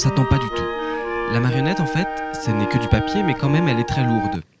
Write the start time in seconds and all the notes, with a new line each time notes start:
0.00 G3 G4 D#5 A#5
0.25 G#3
0.49 A#3 F4 G#5
0.74 D#4
0.97 F4 D5
1.45 D#3 D#4 A#4 G5
1.97 D#4
2.42 D4 F4 G#5
2.88 D#4 G5
3.37 D4 F4 G#5
3.88 D#4 G5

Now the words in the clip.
s'attend pas du tout. La marionnette, en fait, ce n'est que du papier, mais quand même, elle est très lourde.